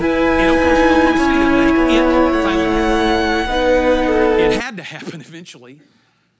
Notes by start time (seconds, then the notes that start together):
0.00 E4 B4 G#5
0.57 D#4
1.17 C#4 C#5
1.76 B3
2.31 A3 F#5
3.45 B3 D#4 B4
4.06 A4